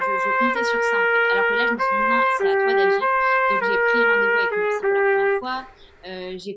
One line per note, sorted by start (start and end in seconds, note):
0.00 0.55 C5
0.55 1.76 A#4
1.79 2.39 C5
2.40 3.00 G4
3.01 3.61 C5
3.61 4.51 A#4
4.51 4.81 G#4
4.83 5.43 G4